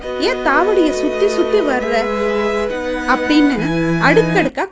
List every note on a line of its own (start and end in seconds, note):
0.00 0.93 B3
0.00 1.81 F#4
0.00 4.49 B4
0.00 1.79 D#5
0.93 1.81 A3
1.79 2.69 G#3
1.79 2.69 G#4
1.79 2.68 E5
2.69 3.56 B3
2.69 3.59 D#4
2.69 3.58 F#5
3.56 4.46 E3
3.56 4.04 E4
3.56 4.48 G#5
4.06 4.49 D#4